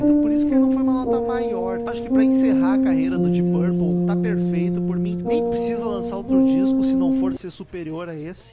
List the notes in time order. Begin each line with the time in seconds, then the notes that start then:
0.00 D4
0.49 C4
1.05 A#3
2.09 C4
3.14 F3
5.24 A#3
6.27 C4